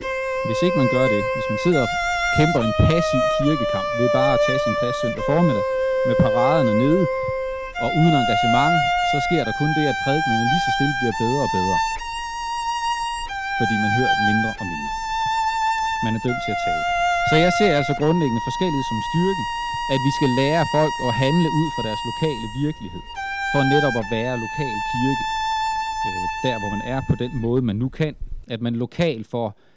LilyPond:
\new Staff \with { instrumentName = "violin" } { \time 4/4 \tempo 4 = 70 c''2 f''4 dis''4 | d''2 c''2~ | c''4 f''2 g''4~ | g''4 a''4 ais''4. g''8~ |
g''4 a''2 f''4~ | f''4 ais''2.~ | ais''2. g''4 | a''1 | }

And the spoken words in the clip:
Hvis ikke man gør det, hvis man sidder og kæmper en passiv kirkekamp ved bare at tage sin plads søndag formiddag med paraderne nede og uden engagement, så sker der kun det, at prædiknerne lige så stille bliver bedre og bedre. Fordi man hører mindre og mindre. Man er dømt til at tabe. Så jeg ser altså grundlæggende forskellighed som styrke, at vi skal lære folk at handle ud fra deres lokale virkelighed, for netop at være lokal kirke, øh, der hvor man er på den måde, man nu kan, at man lokalt får